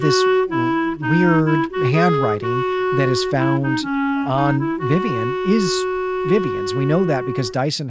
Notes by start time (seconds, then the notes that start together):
0.00 F#4
0.48 E4
1.00 D#4
1.43 E4
1.70 F#4
1.91 G#4
2.40 F#4
3.35 E4
3.60 D#4
3.81 C#4
4.34 D#4
4.58 E4
4.77 F#4